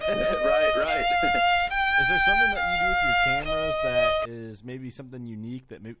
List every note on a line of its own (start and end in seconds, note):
0.00 0.86 D#5
0.87 1.70 F5
1.70 2.55 G5
2.55 3.41 F5
3.45 4.25 D#5